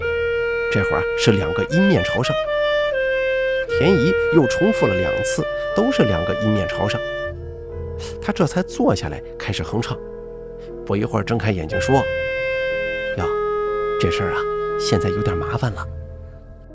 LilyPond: \new Staff \with { instrumentName = "clarinet" } { \time 4/4 \tempo 4 = 123 ais'2.~ ais'8 c''8 | d''8 dis''8 d''4 c''4. ais'8~ | ais'4 c''2 d''4~ | d''2. ais'4~ |
ais'1~ | ais'1 | c''2. gis'4~ | gis'1 | }